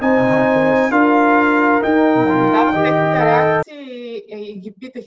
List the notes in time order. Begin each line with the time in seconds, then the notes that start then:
0.00 C4 D#4 C5 G#5
0.90 D4 F4 A#4 F5
1.81 D#4 G5
2.28 F4
2.71 D#3 G4 D#5
3.19 A4